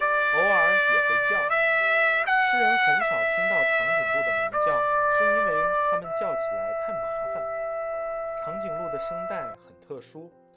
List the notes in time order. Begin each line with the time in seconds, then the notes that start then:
0.00 D5
1.49 E5
2.26 F#5
3.00 E5
4.52 D5
6.02 E5